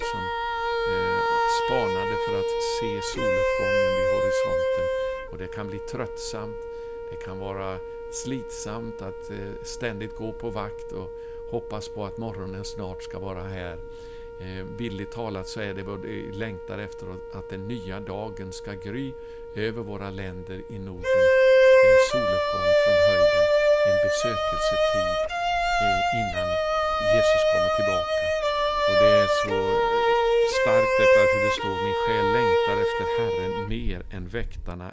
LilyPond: \new Staff \with { instrumentName = "violin" } { \time 4/4 \tempo 4 = 57 ais'2. c''4~ | c''4 ais'2.~ | ais'1~ | ais'1~ |
ais'1 | c''4 d''2 dis''4 | f''4 dis''2 d''4 | ais'4 c''4 ais'2 | }